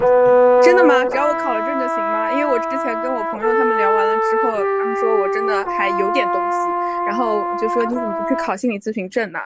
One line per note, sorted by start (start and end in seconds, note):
0.00 1.11 B3
1.12 3.39 E4
3.41 4.54 A4
4.54 5.64 G4
5.64 7.91 F4
7.93 8.49 E4